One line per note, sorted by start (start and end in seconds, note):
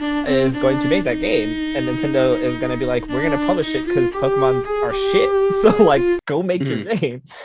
0.00 0.25 D4
0.25 0.51 C4
0.54 1.04 D4
1.04 3.08 D#4
3.08 3.60 D4
3.61 3.86 D#4
3.86 4.12 F4
4.13 4.64 G4
4.65 4.90 G#4
4.90 5.66 G4
5.66 5.92 G#4
5.95 6.19 F4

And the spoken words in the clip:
is going to make that game and nintendo is going to be like we're going to publish it because pokemons are shit. So like go make your game